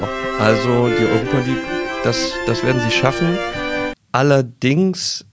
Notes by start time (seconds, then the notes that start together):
0.00 C4 G4 C5 E5
0.82 D4 F4 A4 F5
1.04 C4 E4
1.23 B3 D4 G4 G5
1.45 C4 E4 C5
1.65 D4 F4
1.86 E4 G4
2.10 C4 E4
2.30 F4 A5
2.49 E4
2.69 D4 D5
2.93 C4
3.09 A#3 G5
3.34 F5
3.52 B3 D4 G5